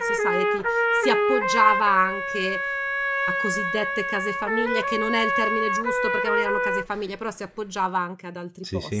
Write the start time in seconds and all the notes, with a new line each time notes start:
0.00 A#4
0.18 G#4
0.64 A#4
1.02 G#4
1.41 C5
1.85 C#5
4.46 A4
4.65 B4
4.82 C#5
5.84 B4
6.24 A#4
6.44 B4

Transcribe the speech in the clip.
Society si appoggiava anche a cosiddette case famiglie, che non è il termine giusto perché non erano case famiglie, però si appoggiava anche ad altri sì, posti.